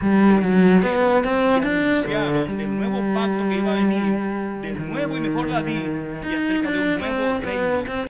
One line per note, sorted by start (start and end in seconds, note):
0.01 0.41 G3
0.41 0.82 F#3
0.82 1.24 B3
1.24 1.62 C4
1.62 2.04 D4
2.06 2.47 D3
2.47 4.74 G3
4.78 6.22 D#3
6.22 6.64 D#4
6.64 6.99 D4
6.99 7.41 C4
7.44 7.85 B3
7.87 8.07 C4